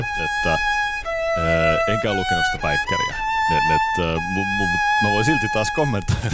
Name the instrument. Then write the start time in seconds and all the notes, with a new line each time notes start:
violin
0.00 G#5
1.04 E5
2.05 F#5
2.60 G#5
2.86 B5
3.11 A5
4.15 G#5